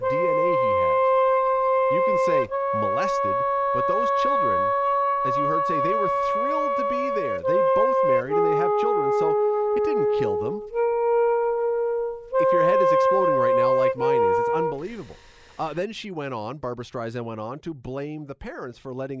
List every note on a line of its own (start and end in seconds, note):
0.00 2.47 C5
2.48 7.41 C#5
7.42 8.24 C5
8.24 10.70 G#4
10.70 12.31 A#4
12.31 13.95 C5
13.95 14.77 A#4